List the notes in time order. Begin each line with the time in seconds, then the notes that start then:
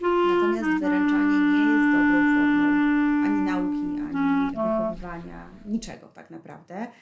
0.00 F4
0.58 D#4
0.80 D4
4.10 C#4
4.53 A3